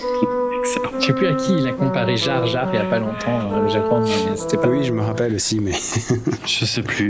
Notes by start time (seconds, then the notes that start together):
0.00 B3
0.91 C4
1.77 F#3
2.19 E3
2.62 F#3
3.03 G#3
3.49 A3
4.36 E3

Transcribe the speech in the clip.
Excellent. Je sais plus à qui il a comparé Jar Jar il y a pas longtemps, euh, Jérôme, mais c'était pas. Oui, je me rappelle aussi, mais. je sais plus.